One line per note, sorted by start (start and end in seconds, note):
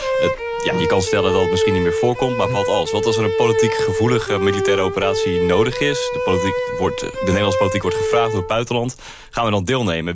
0.00 0.36 C5
0.37 1.05 A#4
1.05 2.12 A4
2.14 2.84 B4
2.84 4.25 A4
4.25 4.96 G4
5.00 5.70 A4
5.70 7.13 B4
7.13 7.81 C5
7.81 8.53 A4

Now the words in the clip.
het, ja, je kan stellen dat het misschien niet meer voorkomt, maar wat als? Wat als er een politiek gevoelige militaire operatie nodig is? De, politiek wordt, de Nederlandse politiek wordt gevraagd door het buitenland. Gaan we dan deelnemen?